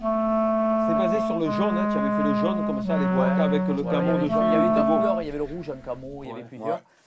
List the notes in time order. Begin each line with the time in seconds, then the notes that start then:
0.00 A3
1.41 G#3
2.83 F#3
3.81 F3
4.28 A3